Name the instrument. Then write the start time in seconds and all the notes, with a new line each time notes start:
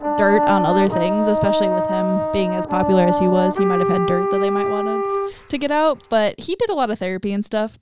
trombone
0.00 D4
0.91 D#4
2.68 D4
3.55 G4